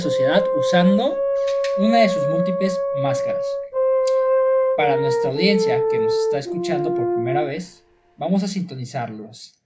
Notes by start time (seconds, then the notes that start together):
0.00 C5
1.06 C#5
3.72 C5
4.78 A#4
5.34 A4
6.45 F4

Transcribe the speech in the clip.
sociedad usando una de sus múltiples máscaras. Para nuestra audiencia que nos está escuchando por primera vez, vamos a sintonizarlos.